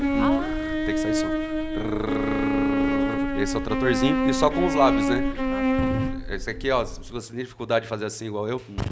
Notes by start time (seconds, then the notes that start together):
0.00 C#4
0.41 D#4
2.05 C#4
3.68 C4
4.51 C#4
5.36 C4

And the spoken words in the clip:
Ah lá. Tem que sair som. Esse é o tratorzinho. E só com os lábios, né? Nossa. Esse aqui, ó, se você tem dificuldade de fazer assim igual eu,